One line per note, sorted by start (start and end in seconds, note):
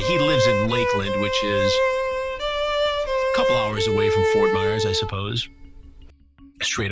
0.00 0.67 C5
0.68 1.02 B4
1.04 2.39 C5
2.39 3.05 D5
3.05 3.73 C5
3.75 5.10 A4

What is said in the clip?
He lives in Lakeland, which is a couple hours away from Fort Myers, I suppose, straight